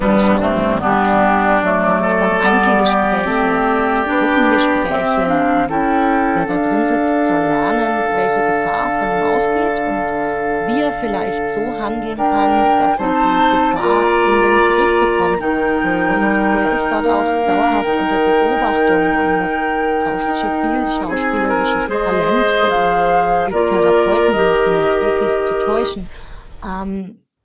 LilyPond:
<<
  \new Staff \with { instrumentName = "flute" } { \time 4/4 \tempo 4 = 74 d'4 g'4 d''2~ | d''2 e''8 f''8 g''4 | f''1~ | f''2. g''4 |
a''4 ais''2 g''4~ | g''4 f''4 g''2~ | g''2 gis''4 dis''4 | f''4 d''4 dis''2 | }
  \new Staff \with { instrumentName = "oboe" } { \time 4/4 b8 c'8 d'4. a'4 g'8~ | g'2. a'4~ | a'1~ | a'2. ais'4 |
c''4 d''2 ais'4~ | ais'1~ | ais'2 gis'8 ais'8 c''4~ | c''4 ais'2. | }
  \new Staff \with { instrumentName = "clarinet" } { \time 4/4 g8 a8 b4 a4 b4 | c'4 d'4 c'8 d'8 e'4 | d'1~ | d'1 |
dis'4 f'2 dis'4~ | dis'4. d'8 dis'2~ | dis'2. gis'4~ | gis'4 f'4 g'2 | }
  \new Staff \with { instrumentName = "bassoon" } { \time 4/4 g,4 g4 fis4 g4 | a4 b4 c'4 cis'4 | d'2 d2~ | d2. d'4 |
c'4 ais2 dis8 f8 | g8 dis8 ais4 dis2~ | dis4 dis'4 c'4 gis4 | f4 ais4 dis2 | }
>>